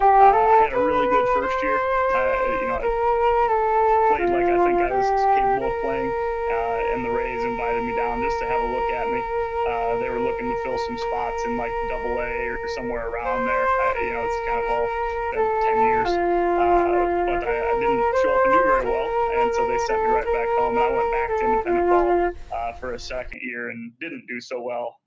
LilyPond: \new Staff \with { instrumentName = "flute" } { \time 4/4 \tempo 4 = 86 g'8 a'8 b'4 c''2 | ais'4 a'4 f'4 g'4 | ais'1~ | ais'1~ |
ais'2. c''4 | ais'2 a'4 f'4~ | f'4 ais'4 c''4 ais'4~ | ais'8 a'8 ais'4. a'8 f'4 | }